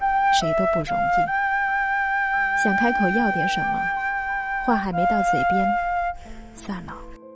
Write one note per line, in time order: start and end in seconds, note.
0.00 0.41 G5
0.41 0.82 E5
0.87 1.25 F5
1.25 4.90 G5
4.91 6.16 F5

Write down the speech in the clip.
谁都不容易。想开口要点什么，话还没到嘴边。算了，